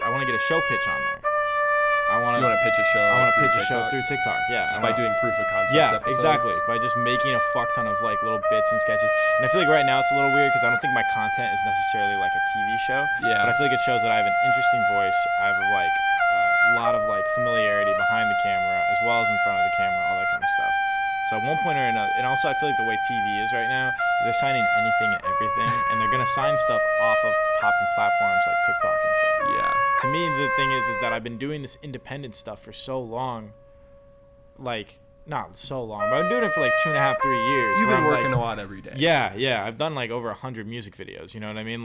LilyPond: \new Staff \with { instrumentName = "trumpet" } { \time 4/4 \tempo 4 = 50 cis''4 d''4 e''4 fis''4 | e''4 d''2 dis''4 | f''4 g''2 f''4~ | f''4 g''8 f''8 dis''4 f''4~ |
f''4 g''2. | f''4 cis''4 dis''4 f''4 | dis''8 cis''8 c''4 cis''2~ | cis''2 dis''4 c''4 | }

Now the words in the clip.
I want to get a show pitch on there. I want to. You want to pitch a show? I like, want to pitch a show through TikTok. Yeah, just by wanna- doing proof of concept. Yeah, episodes? exactly. By just making a fuck ton of like little bits and sketches. And I feel like right now it's a little weird because I don't think my content is necessarily like a TV show. Yeah. But I feel like it shows that I have an interesting voice. I have a, like a lot of like familiarity behind the camera as well as in front of the camera, all that kind of stuff. So at one point or another, and also I feel like the way TV is right now is they're signing anything and everything, and they're gonna sign stuff off of popping platforms like TikTok and stuff Yeah. to me the thing is is that I've been doing this independent stuff for so long like not so long but I've been doing it for like two and a half three years You've been I'm, working like, a lot every day. yeah yeah I've done like over a hundred music videos you know what I mean